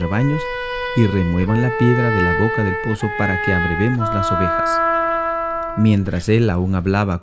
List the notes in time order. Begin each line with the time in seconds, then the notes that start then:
0.00 B4
1.47 A4
2.99 G#4
3.98 E4